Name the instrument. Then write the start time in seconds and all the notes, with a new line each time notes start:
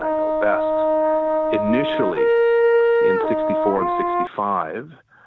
trombone
0.00 D#4
2.15 A#4
3.22 D#4
3.78 F4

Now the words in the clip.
I know best, initially in 64 and 65,